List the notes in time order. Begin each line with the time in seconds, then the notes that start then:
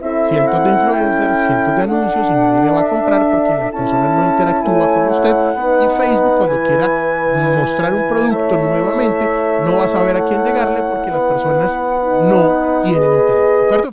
0.00 C4 E4 A4 E5
0.47 F#5
0.92 G5
0.98 C#4
1.86 D4 F#5
2.78 E5
3.71 C#4 E4 A5
4.62 A3 C#5 G#5
5.08 F#5
5.54 B3 D#4 B4
6.47 E3 E4 G#5
8.28 A3 C#5 E5
10.15 F#5
11.08 B3 B4
12.02 D#4
12.92 G#4 D#5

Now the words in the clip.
cientos de influencers, cientos de anuncios y nadie le va a comprar porque la persona no interactúa con usted. Y Facebook cuando quiera mostrar un producto nuevamente, no va a saber a quién llegarle porque las personas no tienen interés. ¿De acuerdo?